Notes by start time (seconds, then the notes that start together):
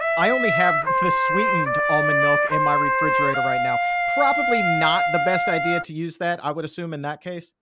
0.00 E5
0.85 C5
1.65 D5
2.50 C5
3.33 F5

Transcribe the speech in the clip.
I only have the sweetened almond milk in my refrigerator right now. Probably not the best idea to use that, I would assume, in that case.